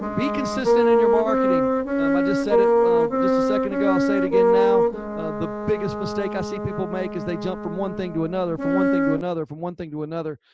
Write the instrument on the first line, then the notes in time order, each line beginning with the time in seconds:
bassoon
0.00 G#3
0.63 A#3
1.24 C4
1.85 C#4
2.49 A#3
3.09 C4
3.69 C#4
4.30 A#3
4.91 G#3
8.56 C#4